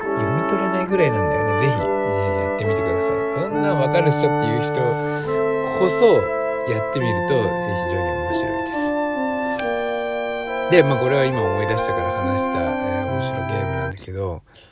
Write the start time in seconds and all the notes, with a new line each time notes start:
0.00 G3 C#4 E4 A4
0.88 F#3 D4 A4 D5
1.75 G3 B4 E5
2.62 A3 C#4 A4
3.48 D3 D4 F#5
5.23 A3 C4 E5
6.12 E4 C5
6.98 F3 F4 A5
7.84 F4
8.30 E4
8.72 D4 D5
9.14 C4
9.58 A#3 G5
10.46 E4 C5
11.32 A3 F4 A5
11.74 A#3 G5
12.20 C4
12.63 D4
13.06 C3 E4
13.49 A#4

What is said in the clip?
読み取れないぐらいなんだよね。ぜひ、ね、やってみてください。そんなんわかるっしょっていう人こそやってみると非常に面白いです。で、まあこれは今思い出したから話した、えー、面白いゲームなんだけど、